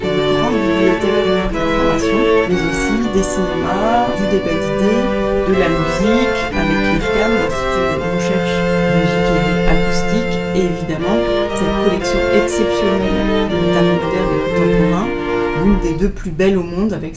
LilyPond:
<<
  \new Staff \with { instrumentName = "violin" } { \time 4/4 \tempo 4 = 120 d''4 cis''4 d''4 e''4 | cis''4 fis''4 d''2~ | d''2. e''4 | f''4 g''4 f''4 e''4 |
f''1~ | f''2 d''4 dis''4 | f''4 d''4 dis''4 d''4 | c''2 ais'2 | }
  \new Staff \with { instrumentName = "violin" } { \time 4/4 a'2. b'4 | a'4 fis'2.~ | fis'4 b'2 c''4~ | c''4 b'4 c''2~ |
c''1~ | c''2 ais'2 | c''4 ais'4. a'8 ais'4~ | ais'4 a'4 f'2 | }
  \new Staff \with { instrumentName = "viola" } { \time 4/4 fis'4 e'4 fis'4 e'4~ | e'4 cis'4 d'2~ | d'4 g'2. | a'4 d'4 a'4 g'4 |
a'1~ | a'2 f'4 g'4 | f'2 dis'4 f'4 | g'4 f'8 dis'8 d'2 | }
  \new Staff \with { instrumentName = "cello" } { \time 4/4 d4 a4 gis8 fis8 gis4 | a4 ais4 b2~ | b4 g2 c'8 b8 | a4 g4 a8 b8 c'4 |
f1~ | f2 ais8 gis8 g4 | a4 ais8 a8 g4 f4 | dis4 f4 ais2 | }
>>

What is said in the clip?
une grande bibliothèque publique d'information, mais aussi des cinémas, du débat d'idées, de la musique, avec l'IRCAM, l'Institut Recherche Musique et Acoustique, et évidemment cette collection exceptionnelle euh, d'art moderne et contemporain l'une des deux plus belles au monde avec